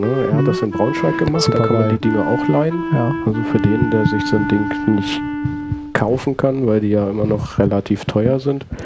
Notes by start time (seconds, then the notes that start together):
0.00 G4
0.34 F#4
0.68 E4
1.31 A4
1.99 D4
2.66 E4
3.30 D4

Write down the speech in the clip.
Ne? Er hat das in Braunschweig gemacht, da kann Supergeil. man die Dinge auch leihen. Ja. Also für den, der sich so ein Ding nicht kaufen kann, weil die ja immer noch relativ teuer sind.